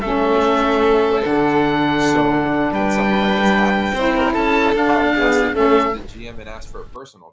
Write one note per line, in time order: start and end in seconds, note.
0.00 1.22 A3
0.00 1.22 C#4
0.00 2.72 A4
0.00 1.21 E5
1.22 2.71 D3
1.22 3.94 D4
1.22 2.73 F#5
2.71 3.92 G3
2.71 3.93 B4
2.71 4.33 G5
3.93 4.34 C4
3.93 4.74 E4
3.93 4.13 C5
4.15 4.32 A#4
4.32 4.74 C#4
4.32 5.13 A4
4.32 4.73 A5
4.74 5.14 D4
4.74 5.54 D4
4.74 5.56 F5
5.14 5.53 B3
5.14 5.53 G#4
5.53 5.95 A3
5.53 5.94 C#4
5.53 5.94 A4
5.53 5.96 E5